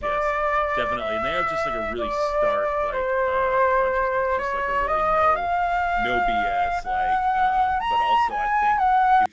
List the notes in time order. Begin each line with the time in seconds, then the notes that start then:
0.01 D5
0.98 E5
1.97 D5
2.92 C5
4.39 C#5
4.87 D#5
5.35 F5
6.83 F#5
7.80 A#5
8.30 G#5
8.78 F#5